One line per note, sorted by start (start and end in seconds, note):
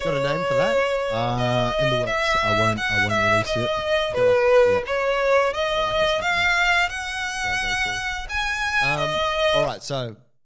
0.00 1.35 C#5
1.38 2.06 D#5
2.06 2.75 E5
2.77 3.09 F#5
3.09 3.43 E5
3.45 4.14 D#5
4.14 4.83 B4
4.86 5.53 C#5
5.53 6.21 D#5
6.21 6.89 F5
6.89 8.27 F#5
8.29 8.97 G#5
8.97 9.66 D#5